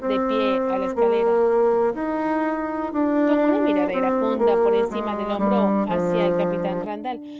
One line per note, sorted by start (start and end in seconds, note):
0.00 0.95 C4
0.95 1.94 A#3
1.94 2.92 D#4
2.92 3.91 D4
3.92 4.38 C4
4.38 4.87 A#3
4.90 5.38 G#3
5.38 5.87 G3
5.87 6.86 F3